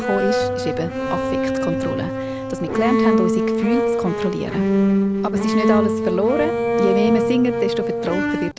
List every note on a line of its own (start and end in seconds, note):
0.00 0.90 B3
0.90 2.69 C4
2.73 3.62 A3
3.62 4.06 A#3
4.06 4.51 G#3
4.51 5.39 G3
5.39 6.28 A3
6.28 8.07 A#3
8.08 8.52 D4